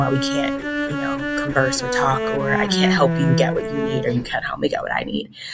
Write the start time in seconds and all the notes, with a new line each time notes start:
0.00 C#4
0.62 D4
0.90 C#4
1.19 D4
1.53 C#4
1.79 B3
2.10 A3
2.39 G#3
2.69 F#3
2.96 E3
3.56 A3